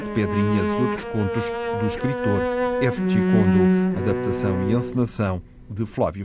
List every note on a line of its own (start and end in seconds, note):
0.00 0.98 G#3
0.99 1.97 A#3
1.98 2.96 B3
2.96 3.94 F#3
3.94 4.93 B2